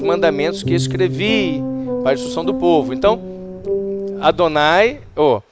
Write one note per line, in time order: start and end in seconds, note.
0.00 0.60 G3
0.63 1.23 C3
1.27 1.85 C4
1.85 2.43 B3
2.43 3.03 C4
3.04 3.64 F#3
3.64 4.24 G3